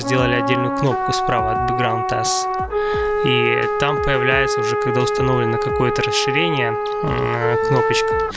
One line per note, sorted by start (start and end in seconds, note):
0.00 0.90 C#4
0.90 2.69 F#4
2.71 7.40 G#4
7.40 8.29 A4